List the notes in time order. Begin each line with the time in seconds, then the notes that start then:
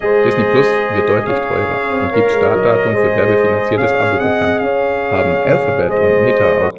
0.00 G#3 G#4 C5 D#5
1.26 C#4 C#5 F5
1.90 C4
2.11 A#3 A#4
2.30 G#3
2.53 F#3 D#5
2.91 G#3 G#4 C5
3.77 C#4 C#5 F5
4.19 C4 D#5 F#5
4.59 C#4 C#5 F5
5.44 C#3
5.87 G#3 C5 D#5
6.60 F#4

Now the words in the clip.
Disney Plus wird deutlich teurer und gibt Startdatum für werbefinanziertes Abo bekannt. Haben Alphabet und Meta auch